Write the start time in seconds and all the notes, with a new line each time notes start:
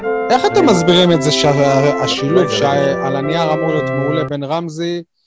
0.00 A3 C4 A4 F5
0.54 B3 D4
1.06 C4 E4 G4 E5
1.59 F4 A4
2.16 G3 G4 B4 D5
2.69 F3
3.21 E3 C5 E5
3.77 C3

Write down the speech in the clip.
איך אתם מסבירים את זה שהשילוב שעל הנייר אמור להיות מעולה בין רמזי